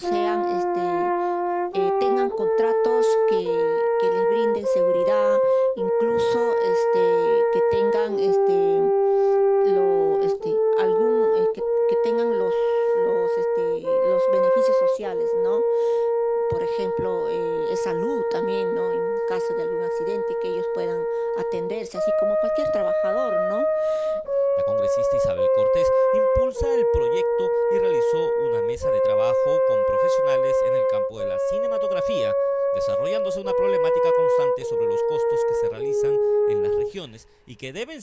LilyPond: \new Staff \with { instrumentName = "horn" } { \time 4/4 \tempo 4 = 52 f'4. g'8 a'4 ais'4 | c''4 ais'2 g'4~ | g'4 a'4 ais'2 | c''4 ais'2.~ |
ais'2. dis''4~ | dis''4 cis''4 c''4 ais'4~ | ais'4 c''2 cis''4~ | cis''4 b'4 ais'4 gis'4 | }